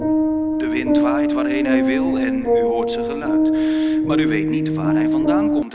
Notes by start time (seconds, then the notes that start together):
0.00 D#4
0.85 D4
1.64 C4
2.44 A#3
3.24 D#4
4.04 D#3
4.82 D#4
5.24 D4